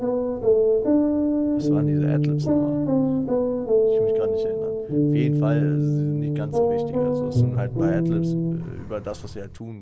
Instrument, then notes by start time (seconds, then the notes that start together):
tuba
0.00 B3
0.42 A3
0.84 D4
1.60 D3
2.46 D4
2.86 C4
3.28 B3
3.66 A3
4.89 D3
6.52 A#3
6.93 B3
7.34 B2
7.76 E3